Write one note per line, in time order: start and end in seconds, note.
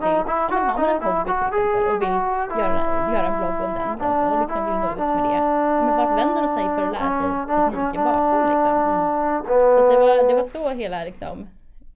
0.00 0.25 D#4
0.27 0.50 E4
0.50 0.75 F#4
0.77 1.01 D#4
1.01 1.25 E4
1.27 1.51 F#4
1.51 2.01 G#4
2.01 2.49 F#4
2.49 3.98 E4
3.99 4.48 D4
4.48 4.97 E4
4.97 6.95 D4
6.98 7.47 C#4
7.47 7.72 D4
7.72 7.95 C#4
7.95 9.43 D4
9.48 10.47 B3